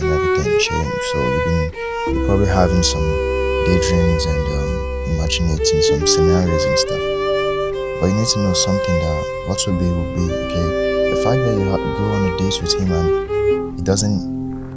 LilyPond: \new Staff \with { instrumentName = "violin" } { \time 4/4 \tempo 4 = 140 fis'4 gis'8 ais'8 b'2 | ais'4 b'2.~ | b'1~ | b'4 a'4 g'4 c''4 |
d''2 c''2~ | c''1 | d''2. ais'4~ | ais'4. gis'8 g'4 gis'4 | }